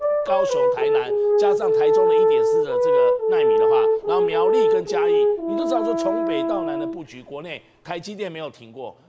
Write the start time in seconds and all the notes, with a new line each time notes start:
0.00 D5
0.26 C#5
0.49 B4
0.78 A4
1.06 G#4
1.59 A4
2.67 B4
3.19 A4
4.03 G#4
4.30 A4
4.86 G#4
5.37 E4